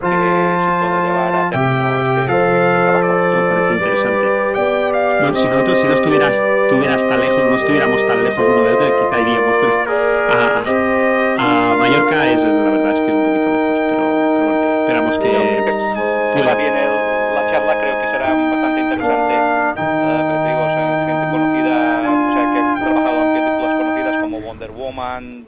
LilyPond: <<
  \new Staff \with { instrumentName = "trumpet" } { \time 4/4 \tempo 4 = 79 a''2 g''4 f''4 | d''2 g''8 f''8 dis''4 | d''4 dis''2. | d''4 ais'4 dis''4 f''4 |
g''1 | ais''4 gis''2. | g''4 f''4 g''2~ | g''4 gis''4 g''2 | }
  \new Staff \with { instrumentName = "horn" } { \time 4/4 c''2 e''4 c''4~ | c''4 b'4 d''4 c''4 | b'4 c''4 ais'4 c''4 | ais'4 d''4 c''4 ais'4~ |
ais'1~ | ais'4 c''2. | ais'1~ | ais'1 | }
  \new Staff \with { instrumentName = "trombone" } { \time 4/4 f'2 g'4 a'4~ | a'4 g'2.~ | g'2. f'4~ | f'4 gis'4 g'4 f'4 |
dis'1~ | dis'1~ | dis'4 d'4 dis'2~ | dis'4 f'4 dis'2 | }
  \new Staff \with { instrumentName = "tuba" } { \time 4/4 f2 c4 f4~ | f4 g4 b4 c'4 | g4 c'4 g4 a4 | ais2 c'4 d'4 |
dis'1 | g4 gis2. | dis'4 ais4 dis2 | dis'4 d'4 dis'2 | }
>>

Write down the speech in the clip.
que, si puedo llevar a término este, este trabajo. No, parece interesante. No, si nosotros, si no estuvieras, estuvieras tan lejos, no estuviéramos tan lejos uno de otro, quizá iríamos, pero a, a, a Mallorca es la verdad es que es un poquito lejos, pero, pero bueno, Sí. esperamos que, Creo- creo que si va bien el- la charla, creo que será bastante interesante. Eh, pero te digo, son gente conocida, o sea, que ha trabajado en películas conocidas como Wonder Woman,